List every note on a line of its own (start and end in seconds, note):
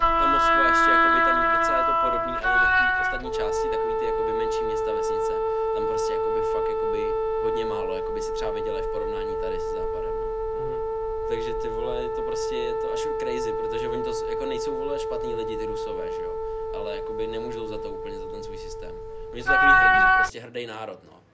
0.00 2.42 E4
2.42 3.23 F#4
3.23 19.44 A4
19.45 20.26 F#4